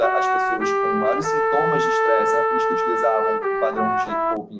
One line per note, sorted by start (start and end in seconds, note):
0.02 0.60 F#4
0.60 1.22 G4
1.23 3.41 A4
3.42 3.73 G4
3.76 4.07 F#4
4.07 4.37 E4